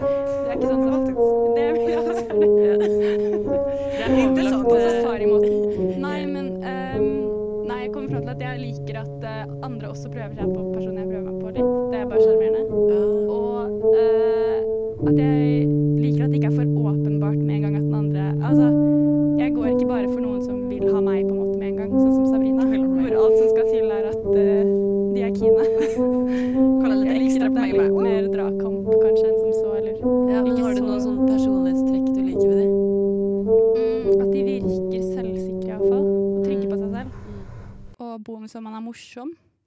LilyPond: \new Staff \with { instrumentName = "tuba" } { \time 4/4 \tempo 4 = 52 cis'8 c'8 ais4 gis4 cis'8 c'8 | ais8 gis8 fis4 gis4 cis4~ | cis4 fis4 b8 a8 gis4 | a4 d2. |
d'4 b4 g4 c'4 | a4 g4 a8 b8 c'4 | g4 a4 b4 c'4 | g4 a8 g8 fis4 g4 | }